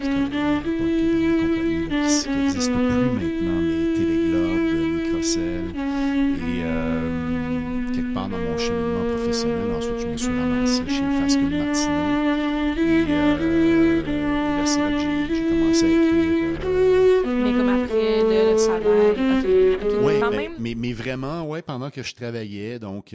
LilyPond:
\new Staff \with { instrumentName = "viola" } { \time 4/4 \tempo 4 = 94 cis'8 d'8 e'2 d'8 cis'8 | b4 e'2.~ | e'4 cis'4 b2~ | b4 ais2. |
b4 cis'4 d'2 | e'8 d'8 e'4 d'2 | e'2 fis'4 b4 | a4. gis8 c'8 fis8 gis4 | }